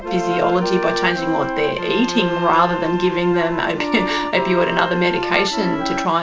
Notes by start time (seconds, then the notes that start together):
0.00 A3 F4 C5
0.06 F5
0.58 A#3 D5 G5
1.14 C4 E4 C5
1.76 F3 F4 A5
3.18 F4
3.50 E4
3.76 D4 D5 A#5
4.31 E4 G4 C5
4.89 F4 A5
5.21 D5
5.48 C#4 E4 E5
5.79 G5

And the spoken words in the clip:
physiology by changing what they're eating rather than giving them opi- opioid and other medication to try